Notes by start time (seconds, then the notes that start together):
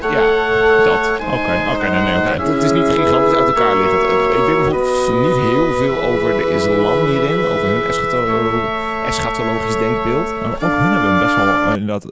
0.00 A3 A4 C#5 F#5
1.18 G#3 D#4 C5 G#5
1.79 F#5
2.36 C#4 E4 G#4 E5
2.94 B3
3.54 A#3 F#4 C#5
4.71 B3 B4 D#5
5.87 E3 G#4 E5
8.25 A3 A4 C#5
10.60 D4 D5 F5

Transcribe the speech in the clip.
Ja, dat. Oké, oké, nee, nee, oké. Nou, het- is niet gigantisch uit elkaar liggend. Eh, Ik weet bijvoorbeeld niet heel veel over de islam hierin, over hun eschatolo- eschatologisch denkbeeld. Maar ook hun hebben best wel eh, inderdaad.